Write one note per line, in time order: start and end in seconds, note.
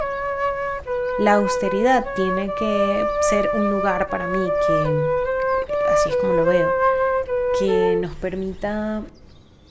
0.00 0.81 C#5
0.85 2.03 B4
2.03 2.44 C#5
2.46 4.07 D5
4.08 4.46 C#5
4.46 4.84 D5
4.84 5.24 B4
5.24 5.65 C5
5.68 6.08 D5
6.09 6.44 B4
6.44 7.24 C5
7.27 7.66 B4
7.66 8.06 A4